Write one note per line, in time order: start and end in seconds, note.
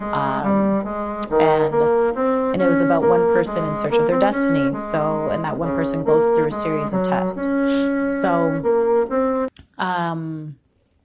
0.00 0.42 G#3
0.42 0.84 G3
0.84 1.27 G#3
1.29 1.70 D#3
1.70 2.13 A#3
2.14 2.56 C4
2.56 3.00 C#4
3.01 3.44 A#3
3.46 3.89 G#3
3.90 4.10 A#3
4.10 4.30 C4
4.30 4.71 C#4
4.71 5.58 G#3
5.62 6.05 C#3
6.05 6.48 A#3
6.50 6.91 G#3
6.91 7.34 F#3
7.35 8.63 C#4
8.63 9.06 A#3
9.09 9.48 C4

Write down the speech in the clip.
Um, and, and it was about one person in search of their destiny. So, and that one person goes through a series of tests. So, um,